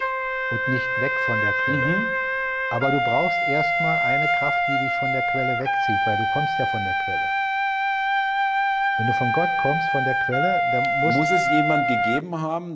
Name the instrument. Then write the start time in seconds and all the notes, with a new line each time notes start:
trumpet
0.00 C5
2.80 F5
5.65 G5
10.32 F5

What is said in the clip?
und nicht weg von der Quelle. Aber du brauchst erstmal eine Kraft, die dich von der Quelle wegzieht, weil du kommst ja von der Quelle. Wenn du von Gott kommst, von der Quelle, dann musst Muss es jemand gegeben haben,